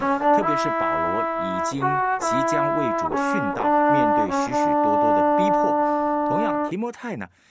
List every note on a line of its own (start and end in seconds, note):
0.00 0.20 C#4
0.20 0.42 D4
0.42 1.76 E4
1.81 2.21 F#4
2.21 3.11 E4
3.12 3.57 C#4
3.62 4.28 D4
4.28 4.49 C#4
4.49 6.71 D4